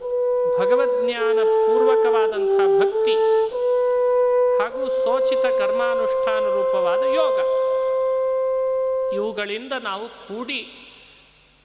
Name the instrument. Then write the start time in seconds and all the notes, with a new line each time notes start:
horn
0.00 B4
1.17 A4
2.33 G4
2.90 A4
3.51 B4
4.70 C5